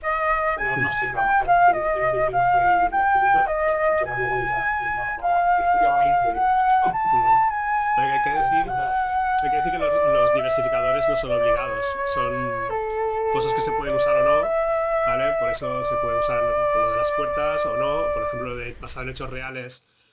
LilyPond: \new Staff \with { instrumentName = "flute" } { \time 4/4 \tempo 4 = 104 dis''4 gis''4 g''8 f''8 dis''4 | f''4 g''4 dis''4 gis''4~ | gis''4 f''2 fis''4 | a''4 gis''4. g''8 fis''4~ |
fis''4 d''4 e''4. d''8 | cis''2 a'2 | d''4 e''2 d''4~ | d''1 | }